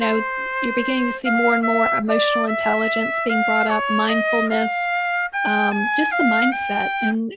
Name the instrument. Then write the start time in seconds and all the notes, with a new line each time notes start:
trumpet
0.00 C5
1.24 F5
1.62 E5
2.07 D5
2.47 E5
3.29 F5
3.69 C#5
4.08 D#5
4.50 F5
5.32 G5
5.71 G#5
6.11 F5
6.52 G5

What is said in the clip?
know, you're beginning to see more and more emotional intelligence being brought up, mindfulness, um, just the mindset, and